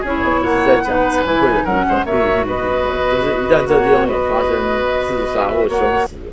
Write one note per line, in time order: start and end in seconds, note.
0.00 0.22 C#4
0.00 0.86 E4
0.00 0.40 G#4
0.00 0.43 C#5
0.22 0.42 B3
0.42 0.83 A#3
0.42 0.83 C#5
0.42 1.24 F#5
0.83 1.24 B3
0.83 1.25 D#4
0.83 1.64 B4
1.24 1.65 E3
1.24 1.45 E4
1.24 1.65 G#5
1.47 1.66 D#4
1.64 1.85 F#3
1.64 2.06 C#4
1.64 1.84 A#4
1.64 2.05 F#5
1.88 2.05 G#3
1.88 2.05 C5
2.05 2.45 A#3
2.05 6.07 F#4
2.05 2.45 C#5
2.05 2.46 E5
2.46 3.66 B3
2.46 3.68 B4
2.46 3.67 D#5
3.66 4.06 A#3
3.66 4.07 C#5
3.66 4.07 F#5
4.06 5.67 B3
4.06 5.68 B4
4.06 5.46 D#5
5.46 5.66 E5
5.68 6.07 A#3
5.68 6.07 C#5
5.68 6.07 F#5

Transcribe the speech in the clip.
哦，就是在讲惭愧的部分。嗯嗯嗯哦，就是一旦这个地方有发生自杀或凶死，